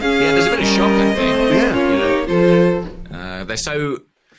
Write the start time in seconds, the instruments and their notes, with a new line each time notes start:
0.00 cello C#4, viola C#4, violin G#4 F5
0.58 cello G3, violin A#4 D#5
1.14 cello A3, viola C4, violin C5
1.71 cello A#3, viola C#4, violin F4 C#5
1.96 viola D#4, violin G4
2.26 cello F3, viola F4, violin A4 C5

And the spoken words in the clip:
Yeah, there's a bit of shock, I think. Yeah. You know, uh, they're so,